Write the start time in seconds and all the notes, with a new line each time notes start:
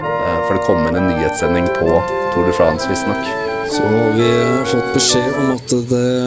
0.00 A#3 F4 D5 A#5
0.94 E4 G5
1.15 D4
1.39 A3 E4 C5
1.64 G3
1.83 F3 F4 A5
2.07 G3
2.32 A3
2.56 A#3
2.75 E4 G5
2.82 C4
3.02 A#4
3.25 C#4 A4 A5
3.47 G5
3.69 D4 F#5
4.18 A3 C#4 E5
4.37 G4
4.62 A#3 F#4 F#5
5.08 B3 D4 D5
5.31 E4 G#4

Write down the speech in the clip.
eh, For det kom inn en nyhetssending på Tour de France, visstnok. Så har vi fått beskjed om at det